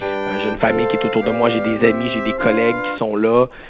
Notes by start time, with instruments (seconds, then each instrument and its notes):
0.00 tuba G3, trombone D4, horn B4, trumpet G5
0.59 tuba A3, trombone A4, horn C5, trumpet F5
1.20 tuba B3, trombone G4, horn D5
1.77 tuba C4, horn C5, trumpet E5
2.38 tuba D4, trombone F4, trumpet F5
2.68 horn B4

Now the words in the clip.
Euh, j'ai une famille qui est autour de moi, j'ai des amis, j'ai des collègues qui sont là.